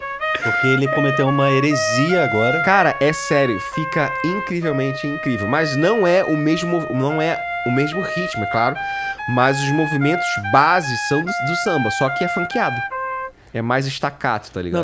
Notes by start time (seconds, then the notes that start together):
0.00 C#5
0.19 D#5
0.41 F5
0.84 D#5
1.25 C#5
1.70 D#5
2.09 F5
2.71 D#5
2.88 C#5
3.72 C5
4.61 D#5
7.09 F5
7.92 D#5
8.32 F5
8.74 G5
9.17 G#5
10.00 F5
10.43 G5
10.82 G#5
11.26 F5
11.66 G5
12.07 F5
12.50 G5
12.91 C5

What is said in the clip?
Porque ele cometeu uma heresia agora. Cara, é sério, fica incrivelmente incrível. Mas não é o mesmo, não é o mesmo ritmo, é claro. Mas os movimentos base são do, do samba, só que é funkeado. É mais estacato, tá Não, ligado?